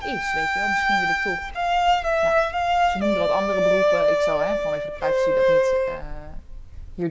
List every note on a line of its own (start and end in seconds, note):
0.00 1.50 G5
1.54 2.04 F5
2.04 2.52 E5
2.52 3.00 F5
3.00 5.00 D5
5.00 6.00 C5